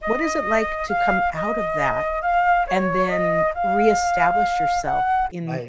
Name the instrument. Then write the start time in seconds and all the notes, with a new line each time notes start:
flute
0.01 D#5
0.88 F5
1.34 D#5
2.21 F5
2.67 C#5
3.08 D#5
3.54 F5
4.83 F#5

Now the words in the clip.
What is it like to come out of that and then reestablish yourself in right.